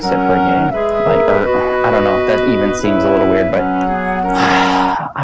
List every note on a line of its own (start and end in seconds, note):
0.00 0.72 F#3
0.00 0.72 C#4
0.00 0.72 A#4
0.00 0.70 F#5
0.70 1.03 G#3
0.70 1.43 G#4
0.70 3.86 B4
0.70 1.41 E5
1.03 1.39 A#3
1.41 2.11 B3
1.41 2.80 F#4
1.41 2.82 D#5
2.11 2.82 B2
2.80 3.52 C#3
2.80 3.50 E4
2.80 3.54 E5
3.52 4.93 F#3
3.52 3.89 C#4
3.52 4.95 F#5
3.86 4.24 B3
3.86 4.22 G#4
4.23 4.94 C#4
4.23 4.94 A#4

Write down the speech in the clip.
sit for a game. Like, or I don't know. That even seems a little weird, but I